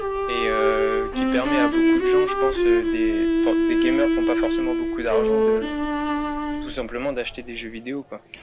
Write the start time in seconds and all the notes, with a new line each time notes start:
0.00 G4
1.13 C4
1.44 D4
1.72 E4
2.00 F#4
2.26 G4
2.55 F4
2.83 E4
5.09 A3
5.61 D4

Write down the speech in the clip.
et euh, qui permet à beaucoup de gens, je pense, des des gamers qui n'ont pas forcément beaucoup d'argent de tout simplement d'acheter des jeux vidéo quoi.